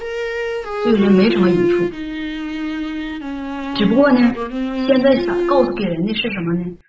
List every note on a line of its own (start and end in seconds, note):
0.00 0.64 A#4
0.64 0.96 G#4
0.97 1.27 F#4
1.27 1.91 F4
1.91 3.20 D#4
3.20 4.17 C#4
4.18 4.34 C4
4.35 4.50 A#3
4.50 5.14 C4
5.16 5.81 F4